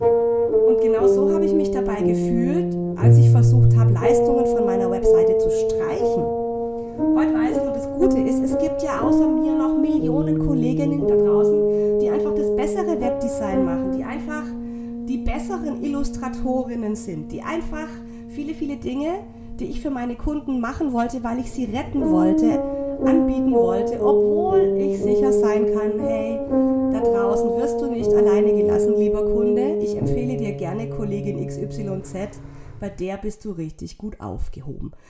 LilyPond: \new Staff \with { instrumentName = "tuba" } { \time 4/4 \tempo 4 = 60 ais8 a8 g4 f4 ais,4 | ais4 a4 ais4 dis'8 cis'8 | c'8 cis'8 dis'4 dis4 gis4~ | gis4 cis'8 c'8 ais2~ |
ais1~ | ais2 dis'8 cis'8 c'8 ais8 | gis8 g8 gis4 cis'8 c'8 ais4 | gis2 cis2 | }